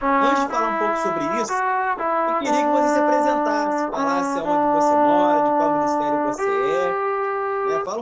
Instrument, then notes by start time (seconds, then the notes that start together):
trombone
0.01 C#4
0.49 E4
1.48 F#4
1.98 E4
2.45 D4
3.95 C#4
4.44 D4
6.38 G4